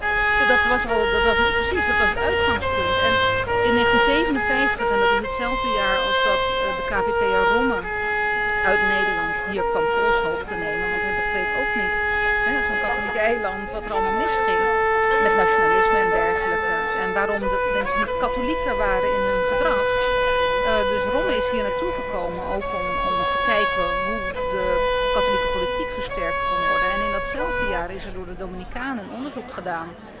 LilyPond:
\new Staff \with { instrumentName = "oboe" } { \time 4/4 \tempo 4 = 69 gis'4 ais'4 gis'8 ais'8 c''4 | ais'4 gis'8 ais'8 c''2 | ais'4 gis'2 ais'4 | gis'1 |
a'1 | b'8 cis''16 b'2.~ b'16~ | b'2 cis''2 | b'2 cis''4. b'8 | }